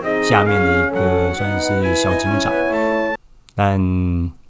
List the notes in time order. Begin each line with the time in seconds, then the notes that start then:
0.00 C4 D#4 G#4 D#5
0.46 C#4 F5
0.89 F#3 A4 F#5
1.35 B3 D#4 B4
1.81 E4 G#5
2.07 D#4
2.25 C#4 C#5
2.48 B3
2.70 A3 A5